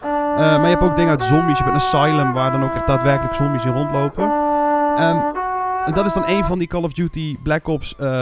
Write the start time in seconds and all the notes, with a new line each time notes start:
0.02 D4
1.19 F#4
2.35 E4
4.19 D4
5.34 F#4
5.92 E4